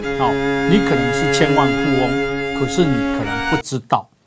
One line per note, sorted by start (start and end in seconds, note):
0.00 2.81 C#3
0.00 3.61 C#4
0.00 3.20 G#4
0.00 3.23 F5
2.81 3.21 C#4
3.23 3.61 A#3
3.23 3.61 A#4
3.23 3.61 F#5